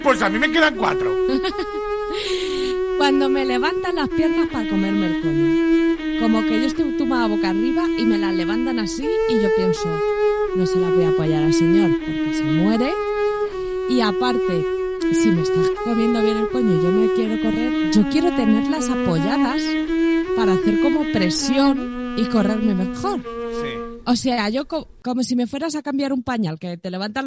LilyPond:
\new Staff \with { instrumentName = "viola" } { \time 4/4 \tempo 4 = 80 dis'4 fis'4 gis'4 fis'4~ | fis'4. e'8 dis'4 e'4 | dis'4 e'2. | a'4 gis'4 fis'4 e'4 |
dis'4 gis'4 fis'2 | e'8 fis'8 gis'4 fis'4 dis'4 | cis'4 b8 cis'8 dis'8 e'8 fis'8 e'8 | dis'8 cis'8 b2 ais4 | }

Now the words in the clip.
Pues a mí me quedan cuatro. Cuando me levantan las piernas para comerme el coño. como que yo estoy tumbada boca arriba y me la levantan así y yo pienso, no se la voy a apoyar al señor porque se muere. Y aparte, si me estás comiendo bien el coño y yo me quiero correr, yo quiero tenerlas apoyadas para hacer como presión y correrme mejor. Sí. O sea, yo co- como si me fueras a cambiar un pañal, que te levantan